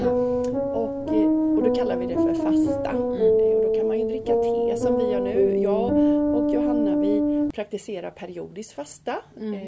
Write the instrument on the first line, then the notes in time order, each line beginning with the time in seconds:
tuba
0.00 B3
0.52 C#4
1.06 D#4
1.59 B3
2.15 E4
2.38 D#4
2.65 C#4
2.91 B3
3.17 A3
4.26 A#3
4.80 B3
5.33 G3
5.87 D4